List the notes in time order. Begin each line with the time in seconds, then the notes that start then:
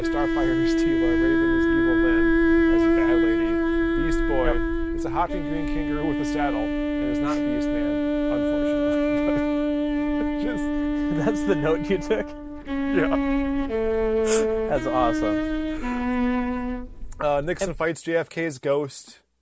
0.00 E4
5.27 D4
12.66 C#4
13.68 A3
14.75 D#4
15.81 B3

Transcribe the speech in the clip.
Starfire is Teela. Raven is Evil-Lyn as Bad Lady. Beast Boy Yep. is a hopping green kangaroo with a saddle and is not Beast Man, unfortunately. But just That's the note you took. yeah. That's awesome. Uh, Nixon fights JFK's ghost.